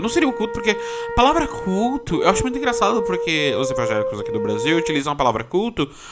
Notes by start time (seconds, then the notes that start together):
0.00 A#4
2.09 A4
2.48 A#4
3.34 C5
4.16 A#4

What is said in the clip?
Não seria o culto, porque a palavra culto, eu acho muito engraçado porque os evangélicos aqui do Brasil utilizam a palavra culto,